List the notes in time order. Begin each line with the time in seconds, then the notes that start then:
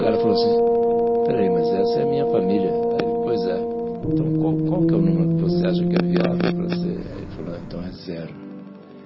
0.00 A#3
4.03 D#3
4.75 E3
5.46 F3